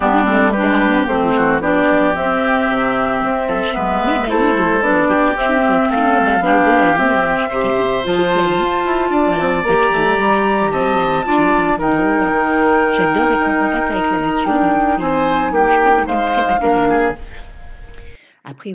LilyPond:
<<
  \new Staff \with { instrumentName = "flute" } { \time 4/4 \tempo 4 = 112 g'8 a'8 b'4 c''4 d''4 | e''1 | c''4 d''4 e''4 f''4~ | f''4 e''2 a''4~ |
a''2 ais''2 | a''2 g''2~ | g''2 ais''4 g''4 | gis''4 g''4 f''2 | }
  \new Staff \with { instrumentName = "oboe" } { \time 4/4 d'4 g'4. fis'8 g'4~ | g'2~ g'8 a'8 b'4 | a'4. g'4. a'4 | g'2 c''2~ |
c''4 d''2. | dis''4 d''4 ais'2~ | ais'1 | c''4 g'4 c''4 ais'8 gis'8 | }
  \new Staff \with { instrumentName = "clarinet" } { \time 4/4 b8 c'8 d'4 c'4 d'4 | c'2. b4 | e'4 d'4 c'2 | d'4 c'4 g'4 f'4~ |
f'2 g'2~ | g'4 f'4 dis'2~ | dis'1~ | dis'2. d'4 | }
  \new Staff \with { instrumentName = "bassoon" } { \time 4/4 g2 a4 b4 | c'4 c4 c'4 gis4 | a4 b4 c'4 a4 | b4 c'4 c4 f4 |
f'8 e'8 d'8 c'8 ais8 a8 g4 | c'4 d'4 dis'4 dis4~ | dis4 dis'2 d'4 | c'4 ais4 gis4 ais4 | }
>>